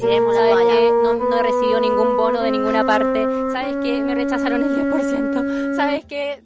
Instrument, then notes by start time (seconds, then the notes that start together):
bassoon
0.00 A#3
1.17 B3
2.38 C4
3.60 C#4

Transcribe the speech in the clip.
¿Sabes qué? No, no he recibido ningún bono de ninguna parte. ¿Sabes qué? Me rechazaron el 10%. ¿Sabes qué?